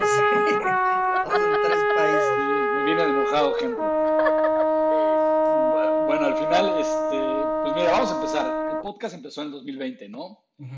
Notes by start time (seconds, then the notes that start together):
0.00 G#4
0.63 F#4
1.30 G#4
3.37 A#4
3.77 D#4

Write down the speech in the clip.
este sí, Estamos en tres países. Sí, me viene de mojado, gente. Bueno, al final, este, pues mira, vamos a empezar. El podcast empezó en el 2020, ¿no?